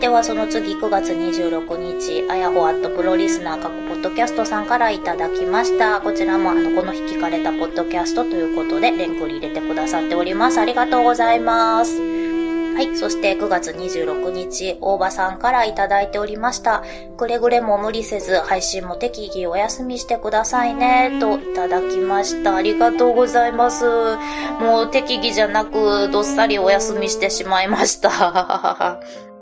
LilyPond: \new Staff \with { instrumentName = "viola" } { \time 4/4 \tempo 4 = 70 dis'4 e'4 fis'4. e'8 | dis'2 fis'4 e'4 | dis'4 e'2 dis'4 | e'8 dis'8 e'2. |
fis'4 e'2.~ | e'1 | cis'4 fis'4 e'4 d'4~ | d'2 cis'4 a4 | }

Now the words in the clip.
では、その次、9月26日、あやほアットプロリスナー各ポッドキャストさんからいただきました。こちらも、あの、この日聞かれたポッドキャストということで、レンクに入れてくださっております。ありがとうございます。はい。そして9月26日、大場さんからいただいておりました。くれぐれも無理せず、配信も適宜お休みしてくださいね、といただきました。ありがとうございます。もう適宜じゃなく、どっさりお休みしてしまいました。